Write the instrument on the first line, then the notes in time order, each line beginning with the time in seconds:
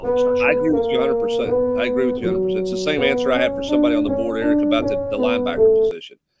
tuba
0.03 B3
0.72 A#3
1.47 B3
2.23 F#3
2.98 B3
3.34 C#4
3.68 D4
4.07 C#4
4.41 D4
4.81 C#4
5.17 B3
5.56 A3